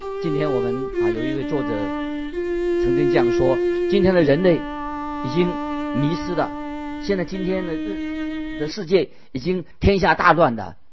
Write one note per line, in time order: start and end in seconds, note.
0.00 0.93 G4
0.93 1.15 F4
1.15 1.38 D#4
1.40 2.32 D4
2.32 4.17 F4
4.17 7.31 D4
7.33 8.71 D#4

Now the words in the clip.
今天我们啊，有一位作者曾经这样说：今天的人类已经迷失了，现在今天的日的世界已经天下大乱的。